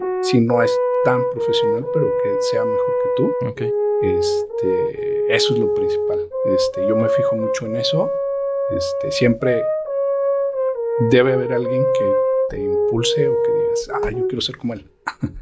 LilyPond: \new Staff \with { instrumentName = "horn" } { \time 4/4 \tempo 4 = 134 fis'4 b'2 ais'4 | b'1 | gis'2 ais'4 gis'4~ | gis'2 c''4 cis''4~ |
cis''8 c''8 cis''2.~ | cis''4 dis''4 cis''4. c''8 | ais'4 gis'8 ais'8 c''2 | gis'4 ais'2 gis'8 fis'8 | }